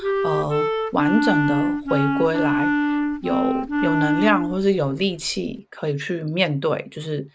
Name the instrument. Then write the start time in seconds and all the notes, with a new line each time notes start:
clarinet
0.00 G4
0.46 A4
0.95 D4
1.83 C#4
2.30 D4
3.20 C4
3.67 D4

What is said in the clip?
呃完整的回归来，有有能量或是有力气可以去面对，就是